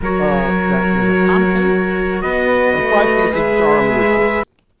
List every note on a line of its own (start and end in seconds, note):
0.01 2.23 F#3
0.01 3.31 F#4
0.01 2.22 A#4
0.01 2.21 C#5
2.21 2.77 B3
2.21 4.44 B4
2.21 3.32 D#5
2.77 3.33 A3
3.31 4.44 G#3
3.31 4.42 G#4
3.31 4.44 E5